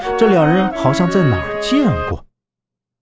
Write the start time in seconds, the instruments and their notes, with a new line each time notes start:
0.00 bassoon A#3, clarinet F#4, oboe C#5, flute F#5
0.35 bassoon C4, clarinet D#4, oboe D#5
0.71 bassoon C#4, clarinet E4, oboe C#5, flute E5
1.03 clarinet F#4, flute D#5
1.40 bassoon G#3, clarinet G#4
1.81 oboe C5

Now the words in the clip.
这两人好像在哪儿见过，